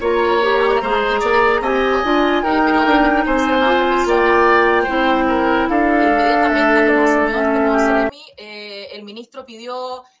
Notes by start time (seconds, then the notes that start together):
0.00 A#3 F4 C#5 A#5
0.41 G4
0.81 G#3 G#4 C5
1.20 A#3 D5
1.60 C4 G4 D#5 G#5
2.04 D4 F4
2.43 D#4 A#4 G5
2.84 D4
3.25 C4 C5 G#5
3.65 F4
4.05 A#3 D5 G5
4.83 C4 E4 C5
5.28 A#4
5.69 D4 A4 F5
6.11 D4
6.49 A3 E5
6.88 D5
7.31 C#4 E5
7.72 G4